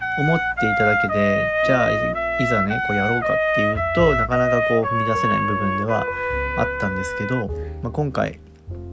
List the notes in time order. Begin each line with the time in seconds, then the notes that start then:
0.00 F#5
0.56 F5
1.08 D#5
2.14 E5
2.69 F#5
3.21 D#5
3.76 E5
4.30 D#5
4.82 C#5
5.88 B4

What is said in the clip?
思っていただけでじゃあいざねこうやろうかっていうとなかなかこう踏み出せない部分ではあったんですけど、まあ、今回